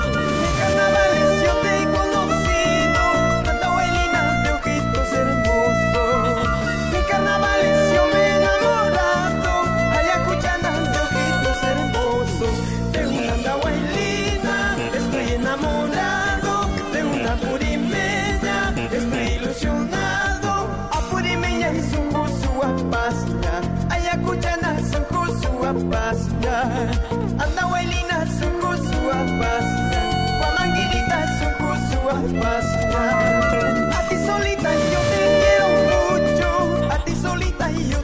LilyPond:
\new Staff \with { instrumentName = "violin" } { \time 4/4 \tempo 4 = 52 d''2 e''4 f''4 | e''2 d''2 | e''4 fis''2 e''4~ | e''1~ |
e''1~ | e''1~ | e''4 fis''2. | e''2 d''2 | }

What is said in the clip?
En carnavales yo te ojitos hermosos En carnavales yo me he enamorado. Ayacuchana de ojitos hermosos. De una andahuelina estoy enamorado. De una purimeña, estoy ilusionado. A purimeña y su kusu pasna, ayacuchana su kusu pasna, andahuelina su kusu pasna, guamanguinita su kusu pasna. A ti solita yo te quiero mucho, a ti solita yo